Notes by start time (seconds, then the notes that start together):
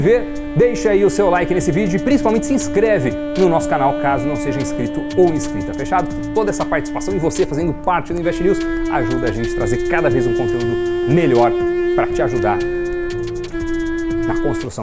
0.00 D4
8.21 E4
9.37 F4
13.51 E4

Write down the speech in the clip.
ver. Deixa aí o seu like nesse vídeo e principalmente se inscreve no nosso canal caso não seja inscrito ou inscrita. Fechado? Que toda essa participação e você fazendo parte do Invest News ajuda a gente a trazer cada vez um conteúdo melhor para te ajudar na construção